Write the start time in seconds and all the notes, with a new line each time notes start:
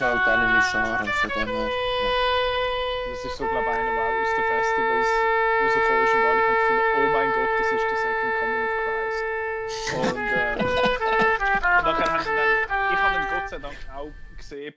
0.00 F#4
1.06 D5
1.28 C#5
1.46 B4
3.41 A4
10.14 G#4
10.58 B4
10.99 A4
11.39 G4
11.61 F4
11.82 E4
12.24 A4
12.68 G4